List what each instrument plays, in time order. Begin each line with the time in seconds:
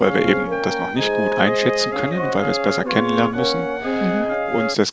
0.00 tuba C#4, trombone C#4, horn G#4, trumpet F5
0.24 tuba C4
0.47 tuba A#3, horn A#4, trumpet G5
0.94 tuba G#3, trombone D#4, horn C5, trumpet G#5
1.43 trombone G#4, trumpet D#5
1.90 tuba C#4, horn C#5, trumpet F5
2.11 trombone F#4, horn C5, trumpet D#5
2.36 trombone G#4, horn C#5, trumpet F5
2.83 tuba B3, trombone F4, horn G#4, trumpet C#5
3.32 tuba A#3, trombone C#4, horn C#5, trumpet F#5
3.81 tuba C4, trombone G#4, horn D#5
4.28 tuba C#4, trumpet F5
4.53 horn C#5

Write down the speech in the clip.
weil wir eben das noch nicht gut einschätzen können und weil wir es besser kennenlernen müssen, mhm. uns das